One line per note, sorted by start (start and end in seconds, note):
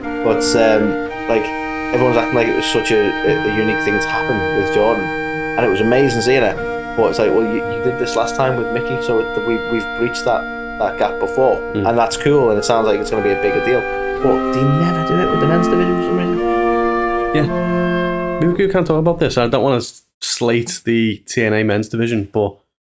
0.00 1.08 A#3
0.00 1.09 D4
0.00 12.55 A#4
0.00 1.09 F5
1.08 3.26 D#4
1.08 6.57 D#4
1.08 6.55 G5
3.27 6.54 D#3
6.56 13.11 A#3
6.56 14.19 D4
6.56 13.10 F5
12.55 13.09 G#4
13.11 14.18 B3
13.11 15.28 G4
13.11 14.20 G5
14.18 15.27 C4
14.18 16.37 C4
14.18 16.36 D#5
15.28 16.37 A3
15.28 18.56 F4
16.36 17.43 A#3
16.36 17.45 A#3
16.36 17.45 D5
17.43 18.52 F3
17.43 18.54 A3
17.43 18.55 C5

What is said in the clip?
but um, like everyone's acting like it was such a, a unique thing to happen with Jordynne, and it was amazing seeing it. But it's like, well, you, you did this last time with Mickie, so it, we we've breached that that gap before, Mm. and that's cool, and it sounds like it's going to be a bigger deal. But they never do it with the men's division for some reason. we we can't talk about this. I don't want to slate the TNA men's division, but